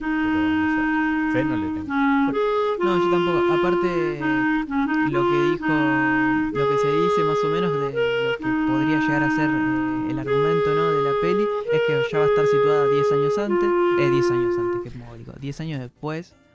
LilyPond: \new Staff \with { instrumentName = "clarinet" } { \time 4/4 \tempo 4 = 129 dis'1 | cis'4 gis'4 f'2~ | f'4 dis'4 cis'8 dis'8 f'4 | dis'2 gis'2~ |
gis'4 ais'4 dis'2~ | dis'2 gis'2~ | gis'4 ais'4 gis'2~ | gis'4 f'2. | }